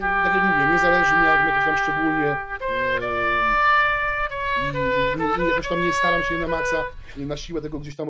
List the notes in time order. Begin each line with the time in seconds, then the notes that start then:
0.00 G4
2.60 C5
3.00 D5
4.30 C#5
4.73 B4
5.18 A4
5.38 B4
5.63 C#5
6.46 B4